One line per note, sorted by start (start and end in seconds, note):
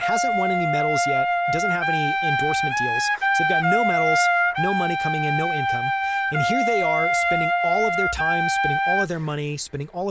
0.00 1.81 F5
1.81 2.70 G5
2.70 3.16 G#5
3.21 3.62 G5
3.62 4.53 F5
4.54 6.33 G5
6.33 8.15 F5
8.17 9.08 G5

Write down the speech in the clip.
hasn't won any medals yet, doesn't have any endorsement deals. So they've got no medals, no money coming in, no income. And here they are spending all of their time, spending all of their money, spending all